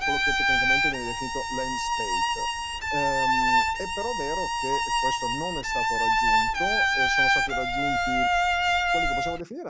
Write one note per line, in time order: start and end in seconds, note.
0.00 0.92 G5
0.92 2.80 A#5
2.81 3.75 A5
3.75 5.62 A#5
5.63 6.54 A5
6.54 7.48 G5
7.49 9.37 F5